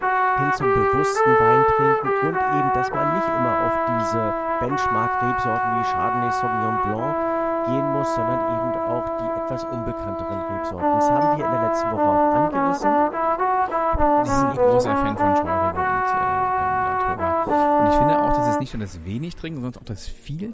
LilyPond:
\new Staff \with { instrumentName = "trombone" } { \time 4/4 \tempo 4 = 103 fis'4 g'4 a'4. g'8 | fis'4 e'2. | fis'1 | e'1~ |
e'2~ e'8 d'4 e'8~ | e'8 d'4 cis'8 d'8 e'8 fis'8 e'8 | d'8 cis'8 b8 cis'8 d'8 e'8 fis'4~ | fis'4. e'8 d'2 | }